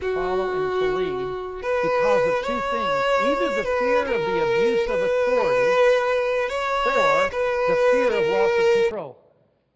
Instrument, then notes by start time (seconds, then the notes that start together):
violin
0.01 F#4
1.62 B4
2.43 C#5
3.64 B4
4.07 A#4
4.86 B4
6.49 C#5
7.32 B4
8.10 A#4